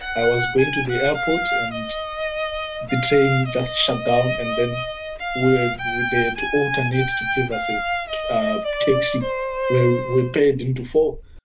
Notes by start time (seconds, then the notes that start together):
0.00 F#5
0.57 G#5
0.89 F#5
1.14 F5
1.70 D#5
2.88 F5
3.45 D#5
5.19 F5
5.78 G5
6.35 G#5
6.92 G5
7.51 F5
8.07 D#5
8.64 D5
9.20 C5